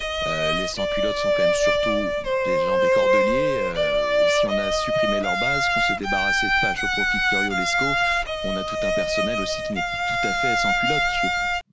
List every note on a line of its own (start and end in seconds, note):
0.00 0.73 D#5
0.76 2.24 D5
2.24 3.74 C5
3.75 4.48 D5
4.48 5.23 D#5
5.23 5.98 F5
6.03 6.75 G5
6.75 7.50 F#5
7.50 8.25 F5
8.26 9.75 D#5
9.75 11.61 F5